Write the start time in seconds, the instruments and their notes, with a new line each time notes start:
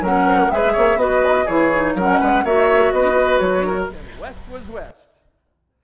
0.00 bassoon F#3, clarinet C#4, oboe A#4, flute F#5
0.51 bassoon G#3, clarinet G#4, oboe B4, flute E5
0.72 bassoon A#3, oboe C#5
0.96 bassoon B3, clarinet F#4, oboe B4, flute D#5
1.45 bassoon E3, clarinet E4, oboe G#4, flute C#5
1.73 clarinet D#4
1.94 bassoon F#3, clarinet C#4, oboe A#4, flute F#5
2.19 bassoon G#3, oboe B4
2.44 bassoon A#3, clarinet F#4, oboe C#5, flute E5
2.92 bassoon B3, oboe B4, flute D#5
3.38 bassoon F#3, flute C#5
3.66 oboe A#4